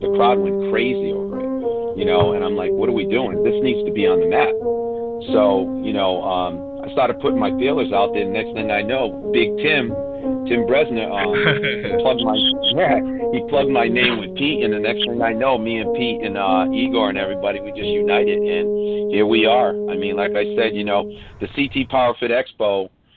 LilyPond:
\new Staff \with { instrumentName = "tuba" } { \time 4/4 \tempo 4 = 91 g2 c'8 ais8 gis4 | g4 gis4 a4 ais4 | c'4 cis'2 c'4 | ais4 cis'4 gis4 cis'8 c'8 |
ais4 gis4 ais8 c'8 cis'8 c'8 | ais8 gis8 fis4 gis4 cis'4 | ais4 c'4 cis'4 gis4~ | gis1 | }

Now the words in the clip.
The crowd went crazy over it, you know. And I'm like, what are we doing? This needs to be on the map. So, you know, um, I started putting my feelers out there. And next thing I know, Big Tim, Tim Bresnan, um, plugged my yeah, he plugged my name with Pete, and the next thing I know, me and Pete and uh, Igor and everybody, we just united, and here we are. I mean, like I said, you know, the CT Power Fit Expo,